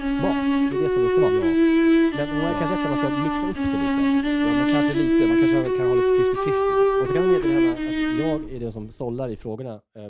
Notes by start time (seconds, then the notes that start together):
0.00 C#4
0.71 F#4
1.41 E4
2.11 D4
3.55 C#4
4.23 D4
4.93 E4
5.65 F#4
6.34 G4
7.05 F#4
7.42 E4
7.75 D#4